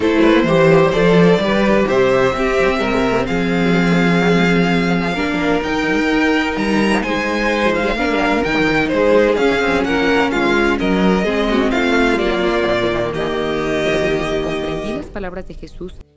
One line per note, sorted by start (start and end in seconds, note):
0.00 0.43 A3
0.00 0.46 E4
0.00 0.21 A4
0.00 0.91 C5
0.21 0.44 B4
0.43 0.90 E3
0.43 0.93 G4
0.43 1.42 C5
0.91 1.37 F3
0.91 1.40 A4
0.91 1.85 D5
1.37 1.84 G3
1.37 2.34 G4
1.44 1.88 B4
1.88 2.32 C3
1.88 2.35 C5
1.88 3.26 E5
2.32 2.79 C4
2.32 5.16 C4
2.32 2.79 G4
2.79 3.28 C3
2.79 3.25 A#4
3.26 5.13 F3
3.26 5.14 G#4
3.26 5.60 F5
5.13 5.60 A#3
5.13 5.62 D4
5.13 7.01 A#4
5.62 6.55 D#4
5.62 7.96 D#4
5.62 6.57 G5
6.56 7.03 G3
6.56 7.02 A#5
7.02 7.95 G#3
7.02 7.96 C5
7.02 7.72 G#5
7.74 8.43 F5
7.95 8.42 A#3
7.95 8.44 D4
7.95 8.90 A#4
8.43 8.91 D#3
8.43 9.39 D#4
8.43 8.88 G5
8.88 9.37 G#3
8.88 9.86 G#4
8.88 9.35 C5
9.36 9.60 C#4
9.36 11.25 C#4
9.36 9.83 F5
9.61 9.84 C4
9.84 10.31 A#3
9.84 10.32 A#4
9.84 10.30 F#5
10.30 10.79 G#3
10.30 10.78 F4
10.30 10.77 F5
10.78 11.24 F#3
10.78 11.24 A#4
10.78 11.71 D#5
11.24 11.71 G#3
11.24 12.19 C4
11.24 11.48 G#4
11.50 11.71 F#4
11.71 12.19 A3
11.71 13.12 F4
11.71 12.18 F5
12.18 12.64 A#3
12.18 15.00 A#3
12.18 13.11 D5
12.64 13.11 A#2
13.13 15.00 D#3
13.13 15.01 G4
13.13 15.01 D#5